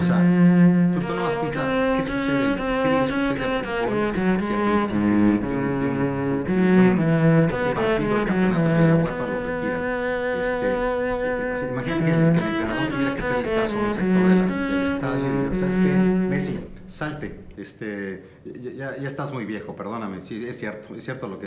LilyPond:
\new Staff \with { instrumentName = "cello" } { \time 4/4 \tempo 4 = 116 f2 ais4 c'4 | cis'4 c'4 cis'8 c'8 ais8 gis8 | fis8 gis4 gis,4 cis4.~ | cis8 fis4 e4 b8 a8 gis8 |
fis8 e4 b2~ b8~ | b2. e'16 e8. | e'8 dis'8 cis'8 b8 a8 gis8 fis4 | cis'4 cis4 fis2 | }